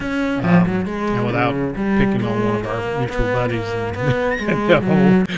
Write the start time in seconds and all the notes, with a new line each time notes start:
0.00 C#4
0.43 F3
0.66 F#3
0.85 G#3
1.31 C#3
1.75 G3
2.21 G#3
2.64 A#3
3.09 B3
3.50 A#3
3.94 B3
4.39 G#3
4.81 F#3